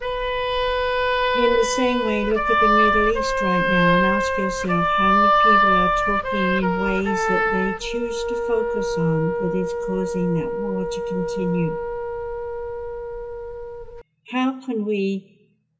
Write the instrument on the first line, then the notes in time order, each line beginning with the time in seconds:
oboe
0.00 B4
2.35 D5
3.14 C5
4.68 D5
6.23 C5
6.62 A#4
7.04 A4
7.80 A#4